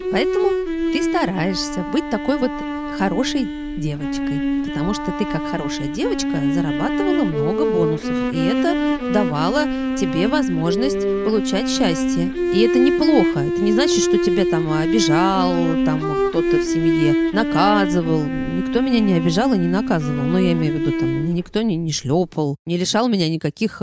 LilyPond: \new Staff \with { instrumentName = "viola" } { \time 4/4 \tempo 4 = 90 fis'4 e'4 d'2~ | d'2 cis'4 d'4~ | d'4 cis'4 d'4 a4 | b8 c'8 d'8 b8 c'2 |
g4 c'4. f'4 e'8 | f'2 e'4 c'4 | g'8 f'8 e'4 d'4 c'4~ | c'2 b4 e'4 | }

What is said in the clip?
Поэтому ты стараешься быть такой вот хорошей девочкой потому что ты, как хорошая девочка, зарабатывала много бонусов, и это давало тебе возможность получать счастье. И это неплохо. Это не значит, что тебя там обижал, там кто-то в семье наказывал. Никто меня не обижал и не наказывал. Но я имею в виду, там меня никто не, не шлепал, не лишал меня никаких